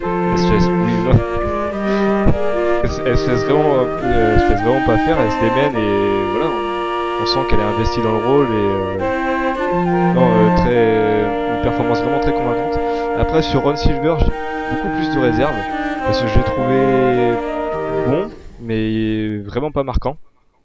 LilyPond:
<<
  \new Staff \with { instrumentName = "flute" } { \time 4/4 \tempo 4 = 105 c''2 d''4 dis''4 | d''4 dis''2 f''4 | g''4 a''4 ais''2~ | ais''2.~ ais''8. g''16~ |
g''8. a''8 g''8 a''4 f''4~ f''16~ | f''1~ | f''4 g''2.~ | g''4 f''4. dis''4. | }
  \new Staff \with { instrumentName = "saxophone" } { \time 4/4 a'2 ais'2~ | ais'1~ | ais'4 c''4 d''2~ | d''2.~ d''8. c''16~ |
c''4~ c''16 ais'8 c''4 ais'4~ ais'16~ | ais'1~ | ais'1 | c''2 ais'2 | }
  \new Staff \with { instrumentName = "viola" } { \time 4/4 f'2. g'4 | gis'8 f'8 g'2 f'4 | dis'2 f'2~ | f'2.~ f'8. e'16~ |
e'8. f'4 dis'4 d'4~ d'16~ | d'1~ | d'4 dis'2.~ | dis'2 d'4 g'4 | }
  \new Staff \with { instrumentName = "cello" } { \time 4/4 f2 ais8 gis8 g4 | ais4 dis2 d'4 | dis'4 c'4 ais2~ | ais2.~ ais8. c'16~ |
c'8. d'16 f4.~ f16 ais4~ ais16~ | ais1~ | ais4 dis'4 dis4 dis'8 d'8 | c'8 ais8 gis4 ais4 dis4 | }
>>